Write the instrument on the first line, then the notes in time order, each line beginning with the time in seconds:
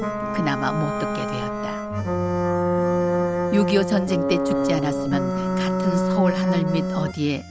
bassoon
0.00 G#3
2.04 F3
4.05 C#3
5.09 F#3